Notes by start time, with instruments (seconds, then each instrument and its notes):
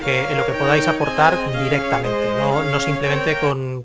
0.00 cello A#3, viola A#4, violin C#5 F5
0.52 cello D#4, violin G5
0.98 cello C4, viola G#4, violin D#5 G#5
1.52 cello C#4, violin F5
1.79 violin C#5
2.02 cello G#3, violin C5 D#5
2.51 cello C#4, violin C#5 F5
3.02 cello C4, viola A#4, violin G5
3.30 cello A#3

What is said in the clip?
que, en lo que podáis aportar directamente, no, no simplemente con,